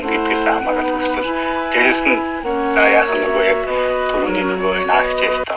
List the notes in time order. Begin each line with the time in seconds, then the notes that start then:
0.00 A3 E4 C5 F#5
0.62 B3 D#4 B4
1.23 E4 G#5
2.42 A#3 C#4 C#5 F#5
3.06 F#4 E5
3.65 B3 B4 D#5
4.25 F#3 A#4 C#5
4.57 C#5
4.87 B3 D#5
5.16 B4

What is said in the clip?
нь гэдгээс хамаарал ерөөсөө дээрэс нь за яах нөгөө яг түрүүний нөгөө энэ ArcGIS-тэй